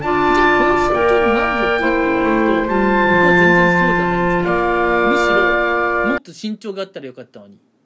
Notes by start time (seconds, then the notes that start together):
0.00 D4 F4 D5 A5
0.92 A#3 A#4 G5
1.79 E4 C5
2.24 A3
2.67 G3 F4 A5
3.12 F3
4.44 A#3 D5 F5